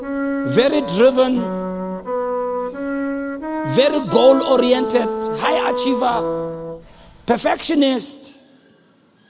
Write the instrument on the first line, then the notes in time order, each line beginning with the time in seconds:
bassoon
0.00 C#4
0.67 C#3
1.35 F#3
2.03 B3
2.72 C#4
3.40 D#4
4.06 E4
4.71 A3
5.40 B3
6.10 E3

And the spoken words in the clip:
very driven, very goal oriented, high achiever, perfectionist.